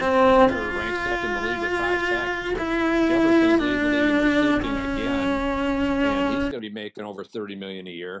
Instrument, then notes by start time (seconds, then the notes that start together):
cello
0.00 C4
0.49 F4
2.58 E4
3.58 D4
4.62 C#4